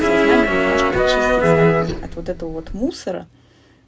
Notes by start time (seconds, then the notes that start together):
0.00 C#4 E4 G#4 E5
0.45 A#3 C#4 F#4
0.93 B3 D#5
1.40 E3 G#4 E5